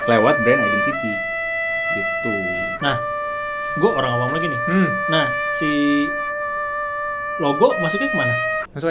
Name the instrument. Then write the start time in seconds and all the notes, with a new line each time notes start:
trumpet
0.00 D5
0.92 E5
2.80 D5
7.69 D#5